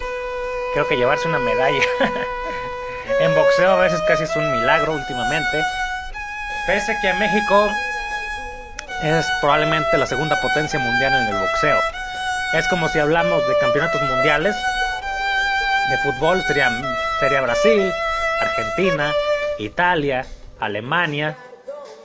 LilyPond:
\new Staff \with { instrumentName = "violin" } { \time 4/4 \tempo 4 = 98 b'1~ | b'4 cis''4 dis''4 e''4 | fis''2 gis''2~ | gis''2~ gis''8 fis''4 e''8~ |
e''8 fis''4 g''4 e''4 fis''8~ | fis''4. d''4 e''4 fis''8~ | fis''8 g''2 fis''4 e''8~ | e''8 d''8 e''4.~ e''16 cis''16 d''4 | }